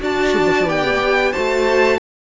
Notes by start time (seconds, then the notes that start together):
0.00 D4 F#4 D5 A5
0.66 B3 G4 G5
1.31 A3 F#4 C5 A5